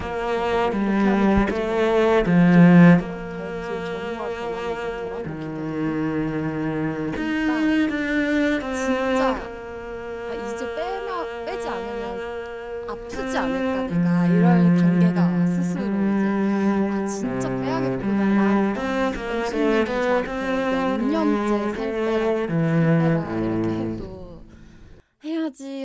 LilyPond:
\new Staff \with { instrumentName = "cello" } { \time 4/4 \tempo 4 = 80 ais4 g4 a4 f4 | ais2. dis4~ | dis4. dis'4 d'4 c'8~ | c'8 ais2.~ ais8~ |
ais4. c'4 f4.~ | f4 g2 c4 | g4 c'8 ais8 a8 b8 c'4 | gis4 a4 e4 a,4 | }